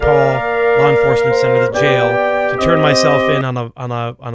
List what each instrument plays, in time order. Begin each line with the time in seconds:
0.00 tuba A#3, trombone A#4, horn D5, trumpet F5
1.29 horn C5
1.71 tuba B3, trombone G4, horn D5, trumpet G5
2.57 tuba C4, horn C5, trumpet D#5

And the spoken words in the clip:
Paul Law Enforcement Center, the jail, to turn myself in on a on a on